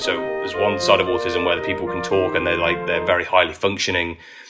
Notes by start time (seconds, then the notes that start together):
0.00 C4 D#4 G4 D#5
0.26 A#3
0.52 A3 F4 C5
0.80 F3
1.04 A#3 A#4 D5
1.31 A3
1.54 G3 D#4 D#5
1.84 F3 F4 D5
2.09 D#3 G4 C5
2.62 F3 F4 A4
2.89 D#4